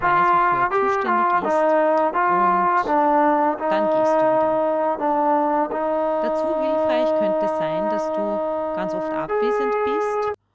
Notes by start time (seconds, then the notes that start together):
0.01 F4
0.70 G4
1.06 F4
1.44 D#4
2.13 F4
2.86 D4
3.58 D#4
4.98 D4
5.71 D#4
9.28 G#4